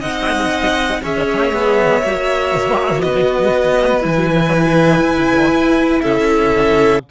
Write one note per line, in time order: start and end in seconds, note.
0.00 1.01 C4
0.00 1.01 D#4
0.00 1.00 D#5
0.00 1.01 F#5
1.02 1.52 C#4
1.02 2.02 G#4
1.02 3.02 C#5
1.02 3.00 E5
1.53 2.02 B3
2.02 3.02 A#3
2.02 4.00 F#4
3.00 4.02 B3
3.00 6.02 B4
3.00 4.00 D#5
4.00 5.00 E3
4.00 6.99 E4
4.00 6.01 G#5
5.00 6.00 E4
6.01 6.99 C#4
6.01 6.99 A4
6.01 6.99 E5